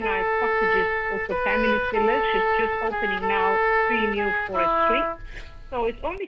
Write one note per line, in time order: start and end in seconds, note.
0.00 1.29 A4
1.29 1.94 B4
1.94 2.90 A4
2.90 3.21 G#4
3.21 4.16 A4
4.16 4.48 G#4
4.53 5.18 E4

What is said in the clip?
nice cottages, also families villas. She's just opening now three new forest suites. So it's only